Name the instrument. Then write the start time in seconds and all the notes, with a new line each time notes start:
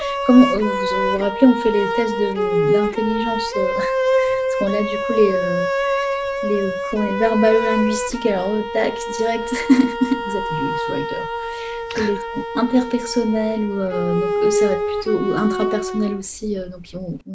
violin
0.00 C#5
0.61 B4
1.20 A#4
2.35 G#4
2.94 A#4
3.51 C5
4.66 C#5
6.95 B4
8.12 A#4
13.89 G#4
15.05 F#4